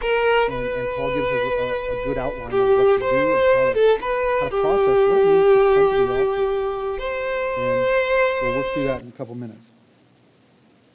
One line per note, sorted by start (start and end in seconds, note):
0.01 0.49 A#4
0.49 2.49 B4
2.51 3.00 G4
3.00 3.73 C5
3.73 3.98 A4
4.01 4.50 B4
4.50 6.98 G4
6.98 8.98 C5